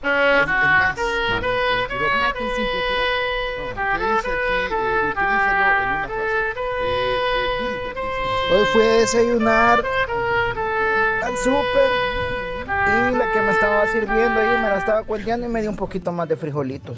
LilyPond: \new Staff \with { instrumentName = "oboe" } { \time 4/4 \tempo 4 = 128 cis'4 fis'4 ais'4 b'4 | cis''4 b'2. | g'8 a'8 b'4 a'4 g'4~ | g'4 a'4 b'2~ |
b'4 c''2. | d''4 c''8 ais'4 a'4. | b'2. g'4 | a'2 g'2 | }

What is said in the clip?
Es, eso. es más, que, Más. Un, que un piropo. Ajá, que un simple piropo. Vamos a ver, ¿qué dice aquí? Eh, utilícelo en una frase. Eh, eh, Dilber dice. Hoy fui a desayunar al presidente. al súper y la que me estaba sirviendo ahí me la estaba cuenteando y me dio un poquito más de frijolitos.